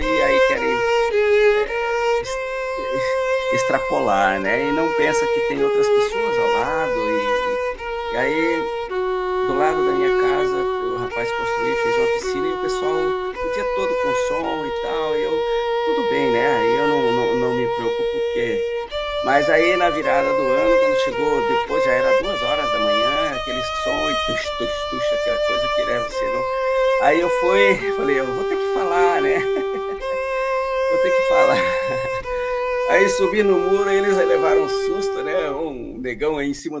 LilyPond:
\new Staff \with { instrumentName = "violin" } { \time 4/4 \tempo 4 = 54 c''8 ais'8 gis'8 ais'8 c''2 | ais'4 gis'8 ais'8 b'4 ais'4 | fis'2 ais'4 fis'4 | b'4 ais'2.~ |
ais'4 d''4 c''4 ais'8 c''8 | d''4 dis''4 d''4. c''8~ | c''8 b'8 g'2 c''4~ | c''4 b'4 g'2 | }